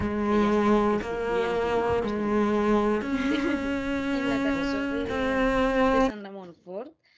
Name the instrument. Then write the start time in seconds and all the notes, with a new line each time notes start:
cello
0.00 G#3
1.01 A#3
2.03 G#3
3.01 C#4
5.09 C4